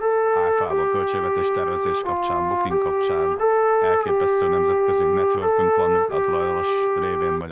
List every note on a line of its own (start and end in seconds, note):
0.00 0.67 A4
0.69 2.04 G4
2.04 2.70 F4
2.70 3.37 G4
3.39 4.06 A4
4.06 5.41 G4
5.41 6.09 A4
6.09 7.41 G4